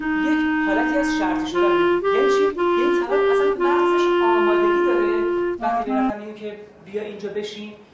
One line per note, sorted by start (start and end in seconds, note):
0.00 1.51 D#4
1.52 2.01 F4
2.01 2.52 G4
2.55 3.06 F4
3.07 3.57 G4
3.57 5.58 F4
5.58 5.84 A#3
5.86 6.10 C4